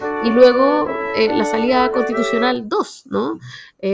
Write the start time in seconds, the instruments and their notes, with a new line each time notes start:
0.00 tuba D4, trombone F#4, horn A4, trumpet D5
0.24 tuba C#4
0.40 tuba B3, horn B4
0.84 tuba C#4, trombone E4, horn A4, trumpet E5
1.26 tuba D4, trombone D4, trumpet F#5
1.67 tuba A3, trombone E4, trumpet E5
1.90 trombone F#4, horn D5, trumpet D5
2.11 trombone G4, horn C#5, trumpet E5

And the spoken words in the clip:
y luego la salida constitucional 2, ¿no?